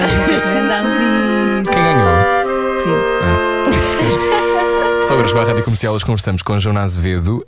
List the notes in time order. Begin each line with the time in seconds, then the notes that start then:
0.00 D#4 A#4 D#5 G5
0.80 C4 D#4 G#5
1.23 F4
1.61 B3 G4 D5 G5
2.04 F5
2.42 C4 C5 D#5
2.87 A#3
3.23 A3 F4
4.02 A#3 A#4 D5